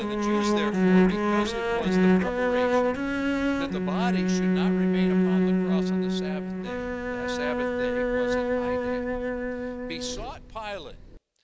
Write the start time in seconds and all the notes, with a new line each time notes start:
0.00 G#3
0.72 F#3
1.10 G#3
1.46 A#3
1.84 F#3
2.23 B3
2.95 C#4
3.69 F#3
6.64 B3